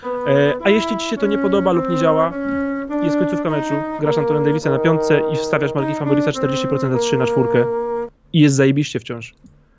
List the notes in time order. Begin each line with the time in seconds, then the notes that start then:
0.02 B3
0.59 E4
1.15 C#4
1.72 C4
2.29 C#4
2.88 D4
3.46 D#4
4.03 A#3
4.62 D#3
5.76 D#4
6.03 D4
6.33 C4
6.92 A#3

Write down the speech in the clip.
Eee, a jeśli ci się to nie podoba lub nie działa, jest końcówka meczu, grasz Antonem Davisa na piątce i wstawiasz Marki Famorisa 40% za 3 na czwórkę. I jest zajebiście wciąż.